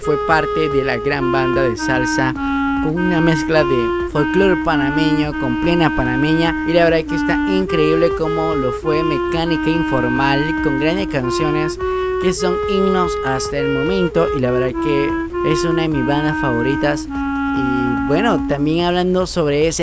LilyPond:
\new Staff \with { instrumentName = "clarinet" } { \time 4/4 \tempo 4 = 102 gis'2 f'4 dis'4 | cis'4 dis'4 f'4 dis'4 | d'4 dis'2. | d'4 g'4 gis'4 f'4 |
dis'2. f'4 | fis'4 gis'2 ais'4 | gis'8 fis'8 e'4 f'4 dis'4~ | dis'4 cis'2. | }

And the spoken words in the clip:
fue parte de la gran banda de salsa con una mezcla de folclore panameño con plena panameña y la verdad que está increíble como lo fue Mecánica Informal con grandes canciones que son himnos hasta el momento y la verdad que es una de mis bandas favoritas. Y bueno, también hablando sobre esa